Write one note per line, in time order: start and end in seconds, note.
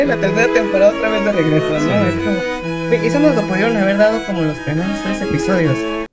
0.00 0.43 E3
0.00 1.30 E4
0.00 0.86 G#4
0.00 0.90 B4
0.43 0.65 E4
0.66 0.88 D4
0.88 1.31 C#4
0.88 1.29 A#4
0.88 1.31 C#5
1.29 1.53 B3
1.29 1.75 F#4
1.29 4.75 B4
1.29 1.74 D#5
1.53 1.74 A3
1.74 1.95 G#3
1.74 1.97 B3
1.74 2.17 E5
1.95 2.17 E3
1.95 2.40 E4
2.19 2.61 B3
2.19 2.62 F#5
2.41 2.61 D#4
2.61 3.91 E3
2.61 4.77 E4
2.61 4.11 G#5
3.91 4.55 E4
4.11 4.32 F#5
4.35 6.06 G#5
4.56 4.78 D#4
4.76 5.01 C#4
4.76 5.21 D#4
4.76 5.20 D#5
5.02 5.20 C4
5.20 5.41 C#4
5.20 6.06 E4
5.20 5.63 G#4
5.42 5.63 B3
5.63 6.06 A3
5.63 6.06 C#5